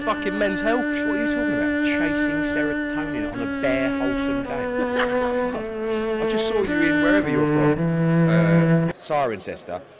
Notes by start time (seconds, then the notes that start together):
0.00 D4
3.34 C#4
4.44 B3
5.53 A3
6.67 D4
7.22 D3
7.76 E3